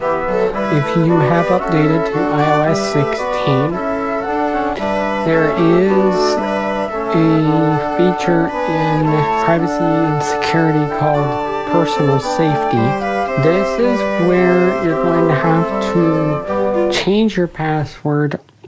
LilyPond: <<
  \new Staff \with { instrumentName = "flute" } { \time 4/4 \tempo 4 = 113 e''4 b'4 d''4 e''4 | fis''4 e''4 d''4 e''4 | fis''4 e''2 d''4 | e''2 fis''2 |
gis''4 a''4 fis''2~ | fis''8 g''8 a''2 g''4~ | g''8 f''8 e''4 d''4 e''4~ | e''2 d''2 | }
  \new Staff \with { instrumentName = "viola" } { \time 4/4 g'8 a'8 b'4 fis'8 b'8 a'4~ | a'8 d''8 b'2 a'4~ | a'4 b'4 a'8 g'8 fis'4 | b'4 a'2. |
b'4 cis''4 a'2~ | a'4 d''2. | c''8 b'8 c''4 b'4 c''4 | g'4 a'2 g'8 f'8 | }
  \new Staff \with { instrumentName = "trombone" } { \time 4/4 b4 e'4 d'8 g'8 fis'8 e'8 | fis'4 g'4 fis'4 e'4 | d'8 cis'8 d'4 cis'4 d'4~ | d'4 cis'4 d'2~ |
d'4 e'4 d'2~ | d'8 e'8 fis'8 g'8 a'4 d'4 | g'1 | c'2. b4 | }
  \new Staff \with { instrumentName = "bassoon" } { \time 4/4 e8 fis8 g8 a8 b4 cis'4 | d'4 g8 a8 b4 cis'4 | d'4 g4 a4 b8 a8 | g4 a4 d4 d'8 cis'8 |
b4 a4 d'2~ | d'4 d4 d'8 c'8 b8 a8 | g4 c'4 g4 c4 | c'8 b8 a8 g8 f4 g4 | }
>>